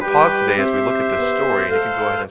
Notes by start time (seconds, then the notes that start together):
0.00 G3 G4 B4 G5
0.56 C4 C5 E5
1.18 B3
1.67 A3 A4 F5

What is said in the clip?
to pause today as we look at this story, and you can go ahead and